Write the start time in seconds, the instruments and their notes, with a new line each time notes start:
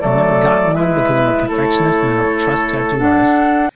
0.00 bassoon F#3, clarinet A3, oboe A4, flute D5
0.73 bassoon G#3, clarinet E4, oboe B4, flute E5
1.48 bassoon A3, oboe A4, flute C#5
2.96 clarinet D4, bassoon D4, flute F#5